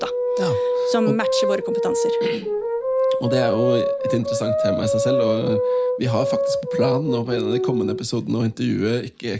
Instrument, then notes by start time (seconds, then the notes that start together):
horn
0.00 B4
1.19 C5
1.59 A#4
2.41 G#4
2.61 A#4
2.81 C5
3.20 C#5
3.99 C5
4.22 C#5
4.41 D#5
4.80 C#5
5.40 B4
6.02 C#5
6.63 B4
7.05 A#4
7.24 F#4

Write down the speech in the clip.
da. Ja. Som matcher våre kompetanser. Og det er jo et interessant tema i seg selv. og Vi har faktisk på planen nå på en av de kommende episodene å intervjue ikke